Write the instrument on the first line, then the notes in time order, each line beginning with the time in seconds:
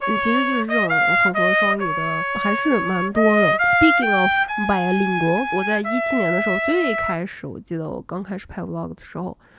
trumpet
0.00 C#5
0.68 D#5
0.88 F5
1.34 D#5
1.79 C#5
3.14 D#5
3.58 F5
4.02 G5
4.48 G#5
5.83 E5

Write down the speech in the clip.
嗯，其实就是这种混合双语的还是蛮多的。Speaking of bilingual，我在一七年的时候最开始，我记得我刚开始拍 vlog 的时候，